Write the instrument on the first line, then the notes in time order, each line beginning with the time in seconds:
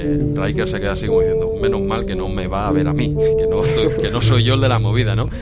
tuba
0.00 D3
0.52 F#3
1.07 A3
1.58 G3
2.11 F#3
2.66 D3
3.14 A3
4.21 A2